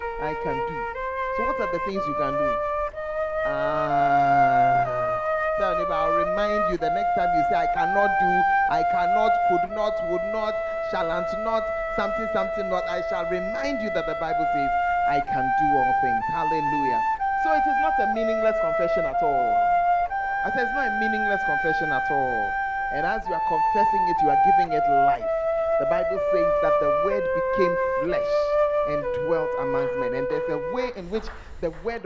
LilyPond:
\new Staff \with { instrumentName = "flute" } { \time 4/4 \tempo 4 = 62 ais'4 c''4 d''4 dis''4 | f''4 dis''4 d''8 dis''8 f''4 | g''4 f''4 e''2~ | e''2~ e''8. f''4 g''16~ |
g''8. a''4 g''4 e''4 f''16~ | f''8. g''2.~ g''16 | a''4 g''8 f''8 e''4 d''4 | c''4 d''4 b'2 | }